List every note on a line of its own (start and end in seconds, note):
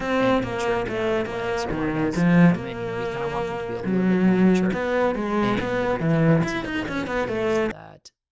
0.00 0.43 C4
0.43 0.86 A#3
0.88 1.25 A3
1.25 1.68 A#3
1.70 2.13 D#3
2.15 2.55 F3
2.55 3.83 A#3
3.85 4.70 F#3
4.73 5.15 B3
5.15 5.58 G#3
5.59 5.99 B3
5.99 6.42 E3
6.43 6.64 E4
6.64 6.86 D#4
6.88 7.06 C#4
7.06 7.28 B3
7.28 7.70 A3